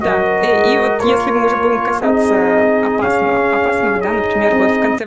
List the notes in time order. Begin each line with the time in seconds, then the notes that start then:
0.00 F#3 F#4 A#4 D#5
0.50 G#3
0.99 A#3 F4 C#5
1.99 C4 D#4 G#4 D#5
3.01 C#4 F5
4.01 D#4 D#5
4.50 C4